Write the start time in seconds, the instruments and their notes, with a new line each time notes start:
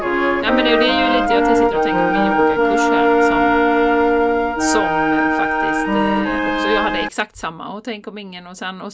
0.00 bassoon C#3, clarinet F4, oboe G#4, flute C#5
0.45 bassoon C4, clarinet D#4, oboe G4, flute D#5
0.65 bassoon A#3
0.86 bassoon G#3, oboe C5, flute F5
1.28 bassoon A#3, clarinet D4, oboe A#4
1.69 bassoon D#3, clarinet D#4, flute G5
1.92 bassoon F3
2.13 bassoon G3
2.35 bassoon D#3
2.55 bassoon A#3, clarinet D4, flute F5
4.55 clarinet D#4, bassoon D#4, flute G5
5.83 bassoon G3, flute A#5
6.25 bassoon G#3, oboe C5, flute G#5